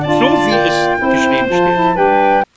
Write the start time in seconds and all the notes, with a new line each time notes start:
0.00 D4 F4 D5 A5
0.51 A#3 G5
0.98 C4 E4 C5
1.48 F3 F4 A5
1.72 E4
1.95 G3 D4 B4 G5